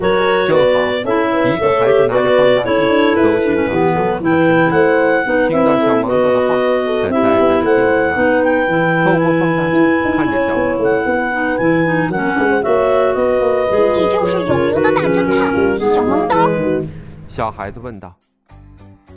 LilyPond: <<
  \new Staff \with { instrumentName = "clarinet" } { \time 4/4 \tempo 4 = 114 cis''4 d''4 e''2 | d''4 cis''4 b'2 | g''4 fis''4. e''4 dis''8~ | dis''4. e''4 fis''4. |
g''4. gis''2~ gis''8~ | gis''8 fis''4. gis''4 fis''4 | e''4 dis''2 cis''4 | b'4 ais'4 gis'4 b'4 | }
  \new Staff \with { instrumentName = "horn" } { \time 4/4 ais'4 b'4 a'8 b'8 cis''4 | b'4 a'2 g'8 a'8 | b'4 c''4 b'4 a'8 b'8~ | b'4 a'8 g'4 c''4 b'8~ |
b'2.~ b'8 cis''8~ | cis''4 b'2 ais'8 b'16 c''16 | cis''4 b'2~ b'8 ais'8~ | ais'8 gis'8 fis'8 f'8 dis'4 gis'8 fis'8 | }
  \new Staff \with { instrumentName = "clarinet" } { \time 4/4 fis'2 e'4 a'8 g'8 | fis'4 e'4. d'16 cis'16 b4 | e'2 dis'8 e'4 fis'8~ | fis'4. e'2 dis'8~ |
dis'8 e'2.~ e'8~ | e'4. dis'8 e'8 dis'8 cis'4 | fis'2 gis'4. f'8 | fis'8 cis'4. b8 ais8 gis4 | }
  \new Staff \with { instrumentName = "tuba" } { \time 4/4 fis4 b4 cis'4 a4 | b4 cis'8 d'8 e'4 e8 fis8 | e4 a4 b8 c'4 b8~ | b4. c'8 b8 a4 b8~ |
b8 e2 e'8 dis'8 cis'8 | b8 a8 b4 e4 fis8 gis8 | ais4 b8 ais8 gis8 fis8 f8 cis8 | dis8 f8 fis8 g8 gis8 fis8 e8 dis8 | }
>>